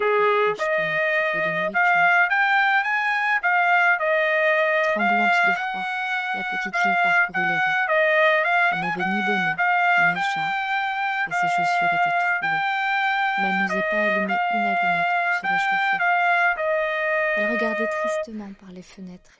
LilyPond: \new Staff \with { instrumentName = "trumpet" } { \time 4/4 \tempo 4 = 105 gis'4 dis''2 f''4 | g''4 gis''4 f''4 dis''4~ | dis''8. f''4 fis''2 f''16~ | f''8. fis''4 dis''4 f''8 fis''16 gis''16 fis''16~ |
fis''8. f''4 g''2 f''16~ | f''4.~ f''16 g''2~ g''16 | dis''4 f''2 g''4 | f''4 dis''2. | }